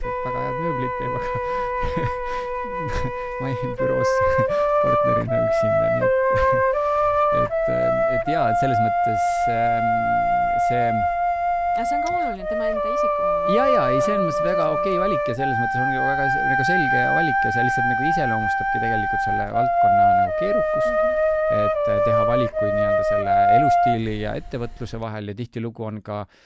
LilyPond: \new Staff \with { instrumentName = "flute" } { \time 4/4 \tempo 4 = 80 b'1~ | b'4 c''4 d''4 e''4 | c''4 d''4 e''4 f''4~ | f''1~ |
f''8 dis''8 d''2.~ | d''8 g''2.~ g''8~ | g''2 f''4 dis''4~ | dis''4 d''4 dis''4 f''4 | }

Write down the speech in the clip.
et väga head mööblit teeb, aga ma jäin büroosse partnerina üksinda, nii et, et, et jaa, et selles mõttes ähm, see aga see on ka oluline, tema enda isiku ja, ja ei, selles mõttes väga okei okay valik ja selles mõttes ongi väga nagu selge valik ja see lihtsalt nagu iseloomustabki tegelikult selle valdkonna nagu keerukust mm. -hmm et teha valikuid nii-öelda selle elustiili ja ettevõtluse vahel ja tihtilugu on ka